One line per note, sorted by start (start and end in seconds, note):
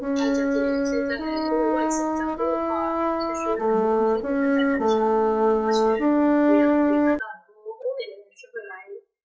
0.00 1.18 C#4
1.18 2.37 D#4
2.37 3.57 E4
3.58 4.18 A3
4.22 4.78 C#4
4.78 5.98 A3
5.98 7.18 D4